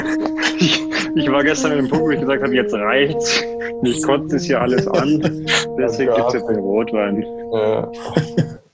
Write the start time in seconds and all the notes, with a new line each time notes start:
0.00 D#4
1.18 D4
1.55 C4
1.96 A#3
2.32 G#3
3.11 A#3
3.90 D#3
4.28 F3
4.68 G3
5.05 D#3
5.44 A#3